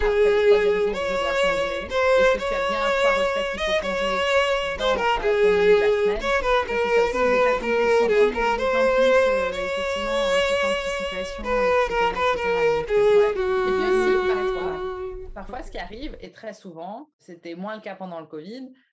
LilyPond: \new Staff \with { instrumentName = "violin" } { \time 4/4 \tempo 4 = 126 gis'2 cis''2 | c''4 cis''2~ cis''8 dis''8 | cis''2 c''8 ais'8 gis'4~ | gis'4 cis''8 b'8 ais'4 b'4 |
ais'4 gis'8 ais'8 c''2 | cis''1 | b'4 ais'8 b'8 ais'4 gis'4 | fis'1 | }